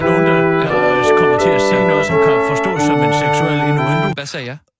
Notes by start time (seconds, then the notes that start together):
0.00 E3 E4 G4 B4
0.68 B3 D4 F#4 D5
1.03 A3
1.37 G3 B4 E5
2.06 A3 C#4 A4
2.75 D3 D4 F#5
3.77 E4 G5